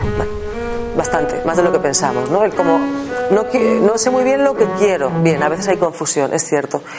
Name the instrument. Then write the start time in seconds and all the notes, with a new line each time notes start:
double bass
0.03 G#3
0.52 A#3
1.01 B3
1.51 F#3
2.02 G#3
2.56 C#4
3.07 B3
3.55 A3
4.05 G#3
4.60 F#3
5.09 E3
5.35 F#3
5.60 G#3